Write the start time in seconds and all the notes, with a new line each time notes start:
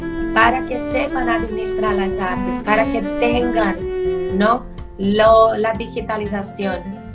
0.00 E4
0.71 D4
1.09 E4
1.48 F#4
2.26 B3
2.65 C#4
3.02 D4
3.39 E4
3.77 F#4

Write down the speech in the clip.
para que sepan administrar las apps, para que tengan ¿no? Lo, la digitalización.